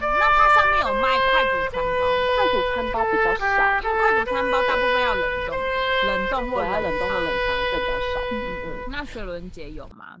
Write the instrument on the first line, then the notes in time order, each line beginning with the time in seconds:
oboe
0.00 D5
0.85 C5
1.72 B4
2.96 A4
3.39 G4
3.83 A4
4.26 B4
5.51 C5
6.36 B4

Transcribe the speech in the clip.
那它上面有卖快煮餐包吗？快煮餐包比较少，因为快煮餐包大部分要冷冻，对不对？冷冻或要冷冻或冷藏，所以比较少。嗯嗯。那雪伦姐有吗？